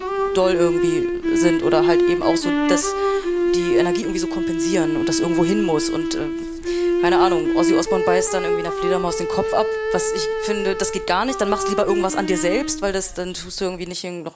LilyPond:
\new Staff \with { instrumentName = "viola" } { \time 4/4 \tempo 4 = 149 g'4 f'2 e'4 | f'4. e'8 d'4 g'4 | f'2 e'2~ | e'1~ |
e'8 f'2 e'4 a'8~ | a'8 gis'4 g'4 a'4.~ | a'1 | g'4. f'8 dis'2 | }